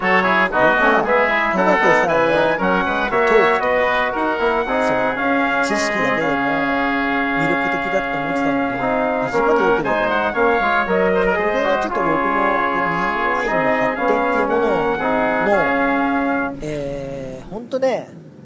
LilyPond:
<<
  \new Staff \with { instrumentName = "trumpet" } { \time 4/4 \tempo 4 = 116 cis''4 dis''4 e''4 fis''4 | gis''4 fis''4 e''4 dis''4 | fis''2 f''4 dis''4 | f''1~ |
f''2~ f''8 fis''8 gis''8 fis''8 | f''4 dis''2 cis''4~ | cis''2 dis''4 f''4 | fis''2 f''2 | }
  \new Staff \with { instrumentName = "oboe" } { \time 4/4 a'8 gis'8 fis'4 gis'4 a'4 | b'4 ais'8 b'8 cis''4 b'4 | ais'4 gis'2.~ | gis'1~ |
gis'2 ais'4 c''4 | cis''4. c''16 ais'16 c''4 gis'4~ | gis'1 | ais'4 gis'2. | }
  \new Staff \with { instrumentName = "trombone" } { \time 4/4 fis'8 e'8 dis'8 cis'8 b8 e'4 dis'8 | e'8 dis'8 cis'4 fis'2~ | fis'8 e'8 dis'4 cis'4. c'8 | cis'1~ |
cis'4 dis'4 cis'4 dis'4 | cis'8 f'8 ais'4 gis'8 fis'8 f'4~ | f'2 dis'4 cis'4~ | cis'4 dis'4 cis'2 | }
  \new Staff \with { instrumentName = "bassoon" } { \time 4/4 fis4 b8 a8 gis4 fis8 b8 | e4 fis8 gis8 ais4 b4 | dis'8 ais8 c'4 cis'4 gis4 | cis1 |
cis'4 c'4 ais4 gis4 | ais8 gis8 fis4 gis4 cis4~ | cis2 c'4 b4 | ais4 c'4 cis'2 | }
>>